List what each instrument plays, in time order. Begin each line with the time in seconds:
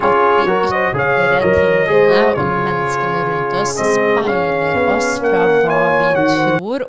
0.00 tuba C#4, trombone F4, horn G#4, trumpet C#5
0.44 tuba F#3, trombone F#4, horn A#4
0.70 horn C5, trumpet D#5
0.92 tuba C#3, trombone G#4, horn C#5, trumpet F5
1.40 tuba F#3, trombone A#4, trumpet D#5
1.87 tuba G#3, trombone G#4, horn C5
2.09 trombone F#4
2.33 tuba C#3, trombone F4, horn G#4, trumpet C#5
3.76 tuba G#3, trombone C4, trumpet D#5
4.26 tuba C#4, trombone C#4, trumpet F5
4.74 tuba B3
5.19 tuba A#3, horn A#4, trumpet F#5
5.64 trombone F4, horn C#5, trumpet G#5
6.13 tuba D#3, trombone F#4, trumpet F#5
6.36 horn C5